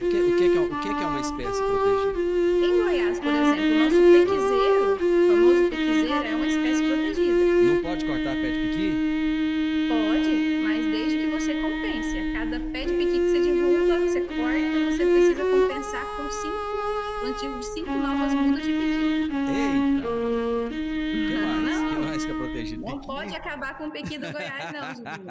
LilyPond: \new Staff \with { instrumentName = "viola" } { \time 4/4 \tempo 4 = 84 f'4 d'4 g'4 f'4~ | f'8 d'8 dis'8 f'8 g'4 f'4 | dis'8 d'16 dis'4~ dis'16 f'4 dis'4~ | dis'1~ |
dis'2 f'2 | dis'4 f'8 fis'8 gis'2~ | gis'4 cis'4 dis'4 cis'4 | ais4 dis'2. | }